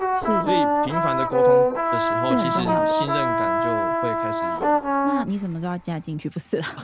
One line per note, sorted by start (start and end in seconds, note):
0.00 0.22 F#4
0.24 0.45 E4
0.45 0.89 D4
0.89 1.30 E4
1.30 1.74 B3
1.76 2.63 E4
2.66 3.07 D#4
3.07 4.61 E4
4.62 4.83 D4
4.83 5.26 C#4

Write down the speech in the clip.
是，所以频繁的沟通的时候，其实信任感就会开始有了。那你什么时候要加进去？不是啦，